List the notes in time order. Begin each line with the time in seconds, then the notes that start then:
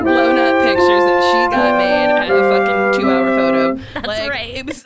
0.00 E4 G4 C5 G5
0.74 F4 A5
1.51 B3 D5 G5
1.87 D4
2.25 G3 G4 C5 F5
2.65 B4
3.01 C4 C5 E5